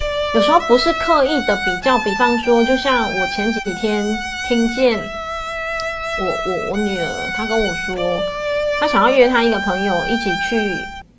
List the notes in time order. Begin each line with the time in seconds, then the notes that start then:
0.00 D5
0.59 E5
1.24 F#5
1.82 A5
2.42 G5
3.65 F#5
4.91 E5
6.73 F#5
7.96 D5
9.19 G5